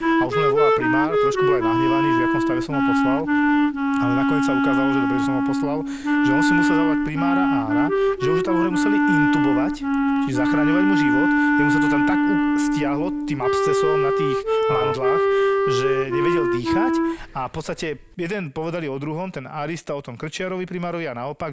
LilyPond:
\new Staff \with { instrumentName = "clarinet" } { \time 4/4 \tempo 4 = 112 e'8 gis'8 a'8 dis'8 gis'8 fis'8 e'4~ | e'4 cis'4 d'4 cis'4~ | cis'2.~ cis'16 d'8.~ | d'4~ d'16 cis'4 d'8 g'8 fis'8 e'16~ |
e'16 d'2 cis'4 d'8.~ | d'1~ | d'4 g'2 a'4 | g'2 f'4 e'4 | }